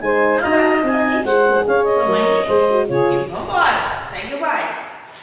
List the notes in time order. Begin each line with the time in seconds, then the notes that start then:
0.00 G#3 D#4 C5 G#5
0.42 D#4 F#4 D#5 A#5
0.82 C4 D#4 G#5
1.23 G#3 G#4 C5 F#5
1.66 C#4 C#5 F5
1.84 D#5
2.04 F#3 A#4
2.46 G#3 G#4 C5
2.70 F#4
2.87 C#3 F4 G#4 C#5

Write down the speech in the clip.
Dei um abracinho ali, tipo, tamo aí e vambora, segue o baile.